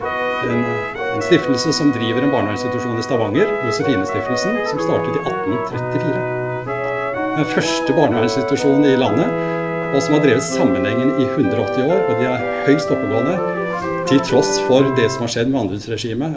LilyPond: <<
  \new Staff \with { instrumentName = "trumpet" } { \time 4/4 \tempo 4 = 126 dis''4 e''4 fis''8 e''8 dis''4~ | dis''2. e''4 | fis''8 e''8 dis''4 cis''2 | b'2 e''4 fis''4 |
gis''4 fis''2 e''4~ | e''1 | g''4 f''2 e''4 | d''4 c''8 a'8 b'4 c''4 | }
  \new Staff \with { instrumentName = "horn" } { \time 4/4 b'2 cis''4 b'4~ | b'1 | cis''4. b'4. ais'4 | fis'2 cis''4. b'8~ |
b'4 cis''4 b'2~ | b'2 c''2 | d''4 c''4 d''4. c''8~ | c''8 b'8 c''4 g'2 | }
  \new Staff \with { instrumentName = "trombone" } { \time 4/4 fis'4 gis'4 fis'2~ | fis'2. gis'4 | fis'4. gis'16 a'16 gis'4 fis'8 e'8 | dis'2 gis'4 fis'4 |
e'8 dis'8 e'4 dis'4 gis'4~ | gis'2 g'2~ | g'4 a'4 g'2 | a'8 g'16 f'16 g'8 f'16 e'16 d'4 e'4 | }
  \new Staff \with { instrumentName = "tuba" } { \time 4/4 b4 gis4 ais4 b4~ | b2~ b8 ais8 gis4 | ais4 b4 e4 fis4 | b,2 cis'4 dis'4 |
e'4 a4 b4 e4~ | e2 c'2 | b4 a4 b4 c'4 | f4 e8 f8 g4 c4 | }
>>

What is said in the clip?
en en stiftelse som driver en barnevernsinstitusjon i Stavanger, Josefinestiftelsen, som startet i 1834. Den første barnevernsinstitusjonen i landet, og som har drevet sammenhengen i 180 år. Og de er høyst oppegående til tross for det som har skjedd med anbudsregimet.